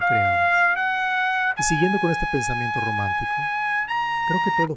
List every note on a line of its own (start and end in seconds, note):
0.00 0.75 F5
0.75 1.53 F#5
1.56 3.88 G#5
3.88 4.66 A#5